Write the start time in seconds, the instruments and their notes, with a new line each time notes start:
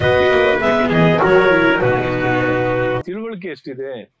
0.00 double bass B3, viola F#4, trumpet B4, clarinet D#5
0.30 double bass A#3
0.60 double bass G#3, viola B3, clarinet E5
0.89 double bass E3, trumpet G#4, clarinet D#5
1.19 double bass F#3, viola F#4, trumpet A#4, clarinet C#5
1.49 viola E4
1.80 double bass B2, viola D#4, trumpet F#4, clarinet B4